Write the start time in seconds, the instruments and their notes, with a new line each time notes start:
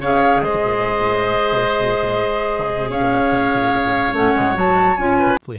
0.00 bassoon C#4, clarinet G#4, oboe C#5, flute F5
0.41 bassoon G#3, oboe C5, flute D#5
2.88 bassoon C#4, oboe C#5, flute F5
4.13 bassoon A3, clarinet C#4, flute F#5
4.34 bassoon G#3
4.54 bassoon F#3, clarinet F#4, flute A5
4.96 bassoon C#4, clarinet F4, flute G#5
5.18 oboe B4